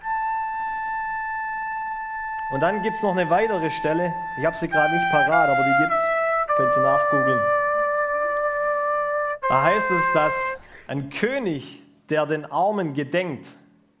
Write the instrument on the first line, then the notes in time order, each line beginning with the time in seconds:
trumpet
0.00 A5
4.71 G5
5.30 F5
5.89 E5
6.48 D5
9.42 C5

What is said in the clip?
Und dann gibt es noch eine weitere Stelle, ich habe sie gerade nicht parat, aber die gibt es, könnt ihr nachgoogeln. Da heißt es, dass ein König, der den Armen gedenkt,